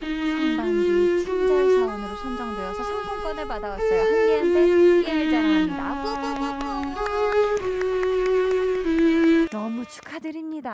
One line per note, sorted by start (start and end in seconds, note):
0.02 0.61 D#4
0.61 1.25 F4
1.26 1.87 F#4
1.87 3.77 G#4
3.78 4.40 A4
4.40 5.03 F4
5.06 5.68 D#4
5.68 6.94 C#4
6.96 7.59 G#4
7.60 8.84 F#4
8.84 9.47 E4